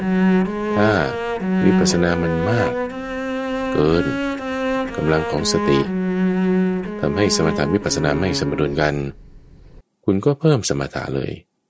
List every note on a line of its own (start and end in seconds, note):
0.00 0.46 F#3
0.46 0.95 G#3
0.95 1.40 A#3
1.40 1.90 F#3
1.95 2.90 B3
2.90 3.89 C4
3.93 4.38 C#4
4.38 4.87 C4
4.88 5.37 A#3
5.39 5.85 G#3
5.85 6.83 F#3
6.85 7.80 G#3
7.80 8.79 C#3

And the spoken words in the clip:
ถ้าวิปัสสนามันมากเกินกำลังของสติทำให้สมถะวิปัสสนาไม่สมดุลกันคุณก็เพิ่มสมถะเลย